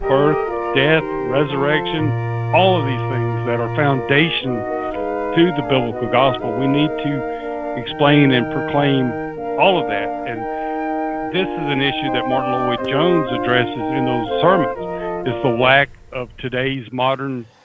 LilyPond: <<
  \new Staff \with { instrumentName = "flute" } { \time 4/4 \tempo 4 = 122 dis''4 d''8 c''2~ c''8 | d''1~ | d''4 dis''4 f''2 | dis''4 f''2. |
g''2. f''4~ | f''4 g''2 gis''4 | g''2 dis''4 f''4 | g''4 f''4 dis''4 d''4 | }
  \new Staff \with { instrumentName = "flute" } { \time 4/4 ais'2. a'4 | ais'1~ | ais'8 gis'8 fis'4 b'4 ais'8 gis'8 | fis'4 b'4 ais'2~ |
ais'1~ | ais'1~ | ais'8 c''8 d''4 c''4. ais'8~ | ais'4 c''4 ais'8 a'8 ais'4 | }
  \new Staff \with { instrumentName = "horn" } { \time 4/4 g'4 f'4 g'4 f'4~ | f'1~ | f'4 dis'2 d'4 | dis'2. d'4 |
dis'2. d'4~ | d'4 dis'2 f'4 | dis'4 d'4 g'4 f'4 | dis'4 c'4 f'2 | }
  \new Staff \with { instrumentName = "tuba" } { \time 4/4 g8 a8 ais4 dis4 f4 | ais,1 | ais4 b8 ais8 gis4 ais4 | b8 ais8 gis4 ais2 |
dis2. ais4~ | ais4 dis'2 d'4 | dis'4 b4 c'4 d'4 | dis'4 a4 f4 ais4 | }
>>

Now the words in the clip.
birth, death, resurrection, all of these things that are foundation to the biblical gospel. We need to explain and proclaim all of that. And this is an issue that Martyn Lloyd-Jones addresses in those sermons is the lack of today's modern